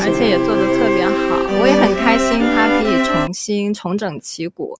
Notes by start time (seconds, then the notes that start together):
0.00 C3 E4 G4 C5
1.02 C4
1.48 G3 B3 D5
1.94 C4 E5
2.39 B3 D4 F5
2.82 C4 E5
3.07 D4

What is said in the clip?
而且也做得特别好。我也很开心，他可以重新重整旗鼓。